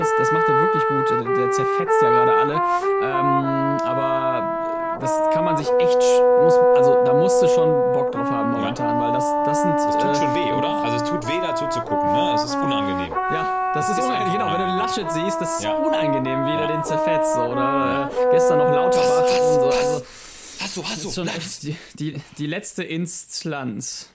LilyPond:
\new Staff \with { instrumentName = "trombone" } { \time 4/4 \tempo 4 = 96 a'2 g'4 a'4 | f'8 g'8 f'8 e'2~ e'8 | dis'4 b2.~ | b4 cis'4 d'2~ |
d'2 e'4 d'4 | cis'4 fis'2. | e'4 dis'4 e'4 dis'4 | cis'4 b2. | }